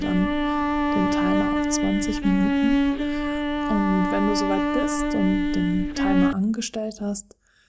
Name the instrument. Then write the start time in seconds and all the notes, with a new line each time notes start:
viola
0.00 D4
2.22 C#4
2.98 D4
5.96 C#4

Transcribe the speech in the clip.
dann den Timer auf 20 Minuten. Und wenn du soweit bist und den Timer angestellt hast,